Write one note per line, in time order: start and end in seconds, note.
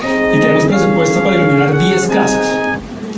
0.00 0.70 C4
0.00 0.70 D#4
0.00 2.79 G#4
0.00 0.69 D#5
0.70 2.07 C#4
0.70 1.72 F5
1.72 2.06 F#5
2.07 2.76 C4
2.07 2.78 D#4
2.07 2.78 G#5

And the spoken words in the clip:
y tenemos presupuesto para iluminar 10 casas.